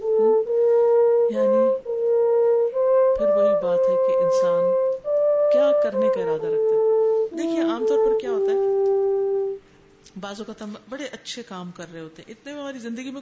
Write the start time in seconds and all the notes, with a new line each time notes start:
0.00 A4
0.45 A#4
1.33 C5
1.85 A#4
2.72 C5
3.18 D5
3.61 C5
5.04 D5
5.93 C5
6.15 A#4
6.39 A4
7.31 E4
7.77 A4
8.23 G4